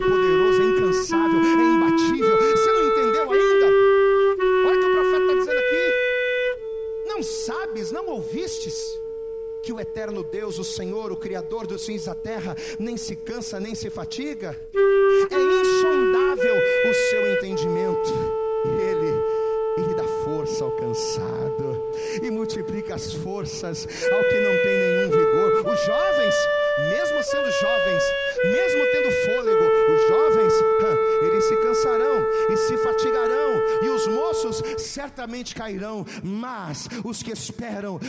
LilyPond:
\new Staff \with { instrumentName = "clarinet" } { \time 4/4 \tempo 4 = 55 fis'4 e'4 a'4 g'4 | fis'4 b'4 a'2~ | a'1~ | a'4. g'8 fis'4 b'4 |
a'1~ | a'2 b'4 a'8 d''8~ | d''4 cis''4 b'4 a'4~ | a'1 | }